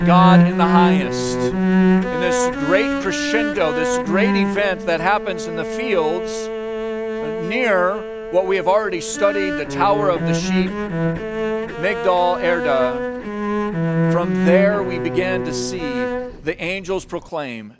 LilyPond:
\new Staff \with { instrumentName = "cello" } { \time 4/4 \tempo 4 = 118 f4 fis4 b,4 fis4 | b4 cis'4 d'4 b4 | g4 a2.~ | a1~ |
a2 d'4 cis8 d8 | e8 fis8 gis8 e8 a4 ais4 | b2 gis4 e4 | fis4 b,2 b4 | }